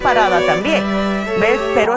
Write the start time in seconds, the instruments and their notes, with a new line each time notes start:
0.00 cello B3, viola F#4, violin B4 D5
0.29 violin C#5
0.61 cello G3, viola B4, violin D5 E5
1.25 cello A3, viola A4, violin C#5
1.57 viola G4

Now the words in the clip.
parada también, ¿ves? Pero